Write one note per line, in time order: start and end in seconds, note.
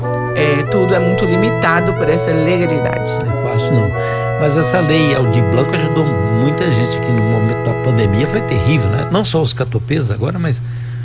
0.00 0.34 B3
0.00 0.33 D4
0.00 0.67 F#4
0.00 0.65 D5
0.33 0.65 A3
0.33 0.65 C#4
0.65 0.98 G#3
0.65 1.30 B3
0.65 0.99 B4
0.65 1.96 E5
0.99 1.31 F#3
0.99 1.63 A4
1.30 1.94 E3
1.30 2.60 E4
1.63 1.96 G#4
1.94 2.60 A3
1.94 2.61 C#5
1.94 3.26 F#5
2.61 3.28 B3
2.61 3.25 D#4
2.61 2.94 B4
2.96 3.28 A4
3.25 3.60 C#4
3.25 3.90 E4
3.25 3.91 G#4
3.25 4.56 E5
3.60 3.92 B3
3.91 4.57 A#3
3.91 5.22 F#4
3.91 4.56 C#5
4.56 5.22 B3
4.56 9.13 B4
4.56 5.21 D#5
5.22 9.13 E3
5.22 9.13 G#4
5.22 9.13 E5